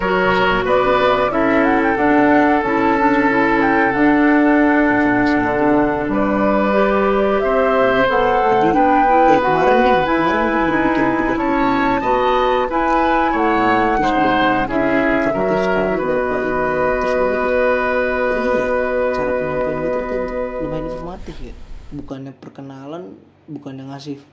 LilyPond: <<
  \new Staff \with { instrumentName = "flute" } { \time 4/4 \tempo 4 = 91 cis''4 d''4 e''8 fis''16 g''16 fis''4 | a''4. g''8 fis''2~ | fis''4~ fis''16 d''2 e''8.~ | e''16 fis''4 g''4 fis''4 gis''8.~ |
gis''4~ gis''16 a''2 gis''8.~ | gis''16 fis''2 e''4.~ e''16~ | e''16 dis''2.~ dis''8.~ | dis''1 | }
  \new Staff \with { instrumentName = "oboe" } { \time 4/4 ais'4 b'4 a'2~ | a'1~ | a'4~ a'16 b'2 c''8.~ | c''4~ c''16 b'2~ b'8.~ |
b'4~ b'16 cis''4 dis''4 b'8.~ | b'16 cis''4 c''4 gis'4 ais'8.~ | ais'16 b'2.~ b'8.~ | b'1 | }
  \new Staff \with { instrumentName = "clarinet" } { \time 4/4 fis'2 e'4 d'4 | e'8 d'8 e'4 d'2~ | d'2~ d'16 g'4.~ g'16~ | g'16 a'4 d'8 e'8 fis'4 e'8.~ |
e'2~ e'16 fis'4 e'8.~ | e'4~ e'16 dis'4 e'4 fis'8.~ | fis'1~ | fis'1 | }
  \new Staff \with { instrumentName = "bassoon" } { \time 4/4 fis4 b4 cis'4 d'4 | cis'2 d'2~ | d'16 d4 g2 c'8.~ | c'16 b8 a8 b2 e'8.~ |
e'16 dis'4 cis'4 b4 e'8.~ | e'16 a4 gis4 cis'4 fis8.~ | fis16 b2.~ b8.~ | b1 | }
>>